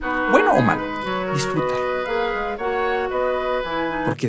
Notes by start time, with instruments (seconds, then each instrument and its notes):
0.00 bassoon B3, clarinet D#4, oboe F#4, flute B4
0.25 bassoon A#3
0.53 bassoon G#3, oboe G#4
0.77 oboe B4
1.02 bassoon F#3, clarinet F#4, flute C#5
1.26 oboe A#4
1.54 bassoon B3, oboe B4, flute D#5
2.05 bassoon A#3, clarinet G#4, flute F5
2.34 bassoon G#3
2.57 bassoon A#3, clarinet F#4, oboe C#5, flute F#5
3.09 bassoon B3, oboe B4, flute D#5
3.63 bassoon E3, clarinet E4, flute G#5
3.89 clarinet D#4